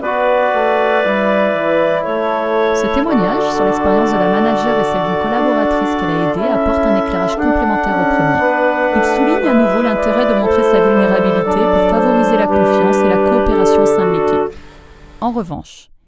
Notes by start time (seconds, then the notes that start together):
0.00 B3 F#4 B4 D5
0.53 A3
1.04 G3 E4
1.53 E3
2.00 A3 A4 C#5
3.04 D3 F#4 D5
5.35 D4
6.35 C#4 E4 E5
7.36 D4 F#5
7.88 C#4
8.38 B3 B4
8.90 A3
9.42 G#3 E4 E5
9.95 D5
10.40 A3 A4 C5
10.93 G3
11.44 F#3 D4 D5
11.93 C5
12.47 G3 G4 B4
13.47 D3 A4
13.98 F#4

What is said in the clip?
Ce témoignage sur l'expérience de la manager et celle d'une collaboratrice qu'elle a aidée apporte un éclairage complémentaire au premier. Il souligne à nouveau l'intérêt de montrer sa vulnérabilité pour favoriser la confiance et la coopération au sein de l'équipe. En revanche,